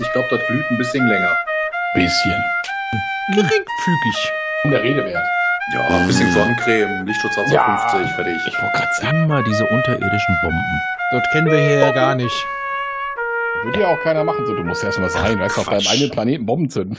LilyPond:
\new Staff \with { instrumentName = "trumpet" } { \time 4/4 \tempo 4 = 123 dis''2 f''4 dis''8 f''8~ | f''4. g''2 ais''8~ | ais''8 dis''2 f''4 g''8~ | g''8 gis''4 f''8 fis''8 gis''4 fis''8~ |
fis''4. f''4 dis''8 cis''8 dis''8~ | dis''8 f''4 fis''4 f''4 dis''8~ | dis''4 cis''2 ais'4 | b'4 gis'4 ais'2 | }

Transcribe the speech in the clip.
Ich glaube, das glüht ein bisschen länger. Bisschen. Geringfügig. Um der Rede wert. Ja, ein bisschen Sonnencreme, Lichtschutz 50, fertig. Ich wollte gerade sagen, Immer diese unterirdischen Bomben. Dort kennen wir hier ja gar nicht. würde ja auch keiner machen. So, du musst erst mal sein, weißt du, auf deinem eigenen Planeten Bomben zünden.